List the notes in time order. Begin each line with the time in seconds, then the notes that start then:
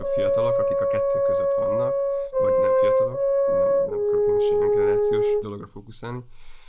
0.00 C#5
2.32 C5
3.11 C#5
3.87 G#4